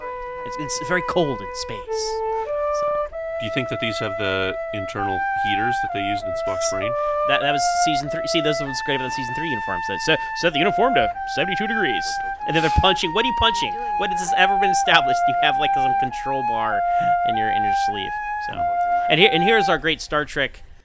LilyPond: \new Staff \with { instrumentName = "flute" } { \time 4/4 \tempo 4 = 97 b'2. a'4 | d''4 e''2. | g''4. f''8 e''4 d''4 | f''4 e''4 a''2~ |
a''4 f''4 g''2 | gis''4 ais''4 gis''4 g''4 | f''4 g''4 gis''4 f''4 | g''4 gis''4 f''4 g''4 | }